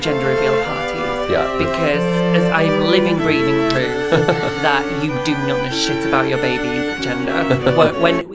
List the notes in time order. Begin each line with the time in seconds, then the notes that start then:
0.00 A3 A4 C5 F5
0.63 B3 G4 D5
1.28 C4 E5
1.61 C5
1.90 F3 A4 D5
2.54 G3 G4 B4
2.86 F4
3.16 A3 E4 A4 E5
3.78 D4 F#5
4.47 C#4
5.07 B3 B4 G5
5.69 C#4 E4 A4
6.31 D4 F#5
6.96 A#3 C#4 F#4
7.28 E5
7.59 B3 D5
7.92 A3 C#4 C#5